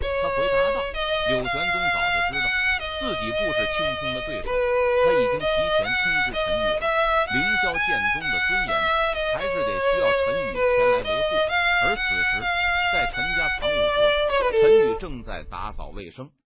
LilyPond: \new Staff \with { instrumentName = "violin" } { \time 4/4 \tempo 4 = 128 cis''2 dis''4 f''4~ | f''4 fis''4 dis''2~ | dis''4. b'2 dis''8~ | dis''8 fis''4 dis''4 e''4 fis''8~ |
fis''8 gis''4 fis''4 e''4 dis''8 | cis''2~ cis''8 b'4 dis''8~ | dis''8 f''4 fis''4 f''4. | fis''4 d''4. cis''16 b'16 a'4 | }